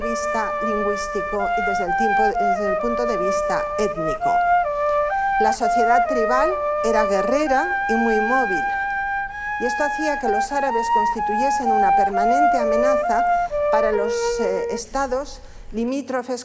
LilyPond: \new Staff \with { instrumentName = "flute" } { \time 4/4 \tempo 4 = 129 d''2. f''4 | g''4 f''8 dis''8 d''2~ | d''8 dis''8 f''4 d''4 g''4 | f''4 dis''4 d''2 |
g''1 | gis''2 g''8 gis''8 ais''4 | gis''4 g''4 f''4 d''4 | f''4 d''4 ais'2 | }